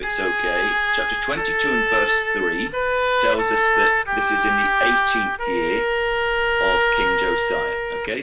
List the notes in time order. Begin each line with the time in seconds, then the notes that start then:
0.02 G#4
1.35 A4
2.72 B4
3.37 A4
4.05 G4
5.38 A#4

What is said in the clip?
it's okay, chapter 22 and verse 3 tells us that this is in the 18th year of King Josiah. Okay,